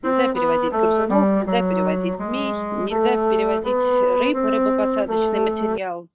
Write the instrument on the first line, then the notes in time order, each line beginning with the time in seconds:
bassoon
0.03 C4
0.34 B3
0.71 A3
1.08 G3
1.45 F#3
2.18 G#3
2.89 A3
3.63 B3
4.32 C4
5.07 A3